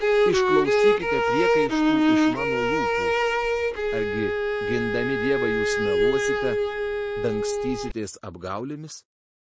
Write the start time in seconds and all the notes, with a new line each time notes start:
0.00 G#4
0.33 F#4
0.65 G#4
1.01 A#4
1.69 D#4
2.35 A#4
3.76 G#4